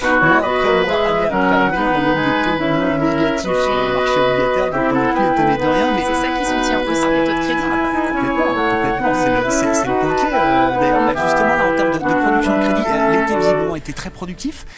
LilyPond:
<<
  \new Staff \with { instrumentName = "flute" } { \time 4/4 \tempo 4 = 140 b'8 cis''8 dis''4 e''4 fis''4~ | fis''4 gis''4 e''2 | dis''2. e''8 fis''8 | g''4 fis''2. |
gis''1 | fis''2 e''4 fis''8 a''8 | g''4 fis''4 e''4 b'4 | fis''4 e''2 d''4 | }
  \new Staff \with { instrumentName = "oboe" } { \time 4/4 fis'4 b'2 ais'4 | b'2. ais'4 | b'2. g'8 a'8 | b'1~ |
b'2. cis''4~ | cis''4 b'4. a'8 b'4~ | b'4. a'8 g'2 | fis'4 b'4 a'2 | }
  \new Staff \with { instrumentName = "clarinet" } { \time 4/4 dis'8 e'8 fis'4 gis'4 cis'4 | dis'2 e'8 dis'8 e'4 | fis'2. e'4~ | e'4 dis'4 e'4 dis'4 |
e'1~ | e'4 dis'4 e'4 fis'4 | e'4 dis'4 b4 e'4 | d'2 cis'4 fis'4 | }
  \new Staff \with { instrumentName = "bassoon" } { \time 4/4 b,4 b8 ais8 gis4 fis4 | b4 gis4 cis'2 | b2. c'4 | b8 a8 b2 b,4 |
e2 e'8 dis'8 cis'8 b8 | a4 b4 cis'4 dis'4 | e'4 b4 e2 | b8 a8 g4 a4 d4 | }
>>